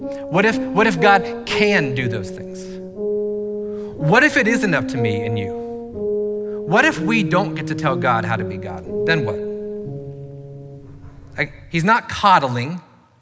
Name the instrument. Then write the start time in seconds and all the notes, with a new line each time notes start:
tuba
0.00 C#4
0.51 C4
0.96 A#3
1.48 G#3
1.99 F#3
2.94 G#3
3.97 C#4
4.45 C4
4.94 A#3
5.94 G#3
6.92 D#3
7.87 F3
8.35 F#3
8.87 G#3
9.85 C#3